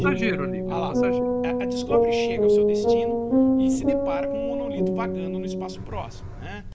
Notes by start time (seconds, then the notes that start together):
0.00 F#3
0.92 B3
1.90 A#3
2.36 G#3
2.83 A#3
3.30 C4
3.83 C#4
4.77 F#3